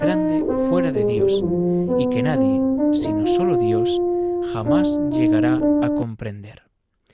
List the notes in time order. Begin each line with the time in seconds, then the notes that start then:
0.00 D#4
0.48 C4
0.93 G#3
1.17 G3
1.42 F3
1.87 B3
2.33 C4
2.77 D4
3.04 D#4
3.23 F4
4.65 D4
5.11 D#4
5.60 D4